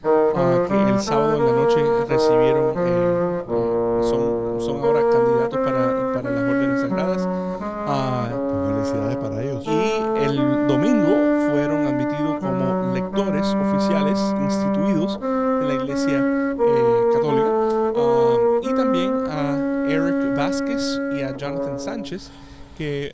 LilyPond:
\new Staff \with { instrumentName = "bassoon" } { \time 4/4 \tempo 4 = 87 dis8 f8 g8 a8 ais4 dis4 | f4 ais,2 ais4 | c'4 cis'4 fis4 gis4 | cis2 a4 d'4~ |
d'2 fis4 g4~ | g2 c'4 cis'4 | ais4 a4 ais4 c'4 | cis'2. cis4 | }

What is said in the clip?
ah, que el sábado en la noche recibieron, eh, eh, son, son ahora candidatos para, para las órdenes sagradas. Ah, Pues felicidades para ellos. y el domingo fueron admitidos como lectores oficiales instituidos de la Iglesia eh, Católica. Um, y también a Eric Vázquez y a Jonathan Sánchez, que